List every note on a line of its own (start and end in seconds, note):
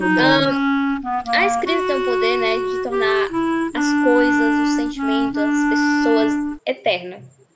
0.00 0.39 D#4
0.39 1.01 C#4
1.02 1.22 B3
1.24 1.63 A#3
1.63 2.87 F#4
2.88 3.29 G4
3.29 3.70 E4
3.73 4.94 D4
4.94 5.32 C#4
5.32 6.55 D4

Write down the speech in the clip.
Ah, a escrita tem o poder né, de tornar as coisas, os sentimentos, as pessoas eternas,